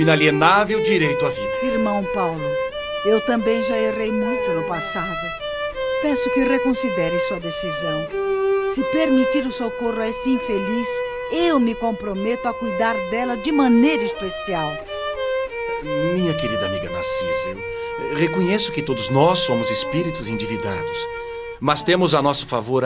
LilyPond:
\new Staff \with { instrumentName = "violin" } { \time 4/4 \tempo 4 = 89 g'4 a'8 b'8 c''4 b'8 c''8 | d''4 c''4 b'4 e''4 | d''8 c''8 b'4 c''4 d''4 | g'4 c''4 b'2~ |
b'2 c''2 | ais'4 dis''4 d''8 c''8 ais'8 c''8 | d''4 c''4 ais'2 | c''2 ais'2 | }